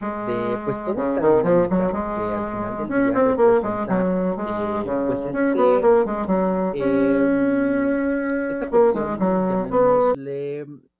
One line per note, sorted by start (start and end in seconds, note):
0.01 0.96 G#3
0.96 1.20 C#3
1.21 1.43 D#3
1.43 1.67 F3
1.70 1.92 F#3
1.92 2.88 G#3
2.88 3.12 C#4
3.13 3.37 C4
3.37 3.61 A#3
3.62 3.86 G#3
3.88 4.36 F#3
4.36 4.84 G#3
4.84 5.32 C#3
5.32 5.56 C#4
5.56 5.80 B3
5.81 6.05 A#3
6.05 6.26 G#3
6.26 6.75 F#3
6.78 8.71 C#4
8.71 8.93 A#3
8.93 9.17 G#3
9.18 9.67 F#3
9.70 10.15 B3